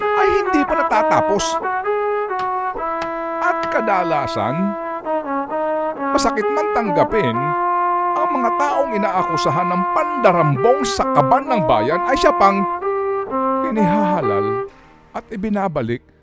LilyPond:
\new Staff \with { instrumentName = "trombone" } { \time 4/4 \tempo 4 = 131 gis'4 fis'8 e'8 dis'4 e'8 fis'8 | gis'4 fis'4 e'2~ | e'2. dis'8 cis'8 | dis'4 cis'4 gis'4 d'8 e'8 |
f'2. e'4 | f'2. g'4 | c'4 dis'4 f'2 | g'4 c'4 d'4 g'4 | }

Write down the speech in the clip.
ay hindi pa natatapos. At kadalasan, masakit man tanggapin, ang mga taong inaakusahan ng pandarambong sa kaban ng bayan ay siya pang inihahalal at ibinabalik